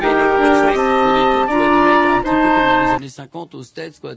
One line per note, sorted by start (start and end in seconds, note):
0.00 0.37 D#4
0.00 1.48 G4
0.00 0.72 A#4
0.00 0.74 G5
0.37 0.74 D4
0.72 1.48 C4
0.72 1.46 D#5
0.72 1.49 A5
1.46 2.22 D4
1.46 2.24 F4
1.46 2.21 D5
1.46 2.23 A#5
2.23 2.98 D#4
2.23 2.98 C5
2.23 2.98 A5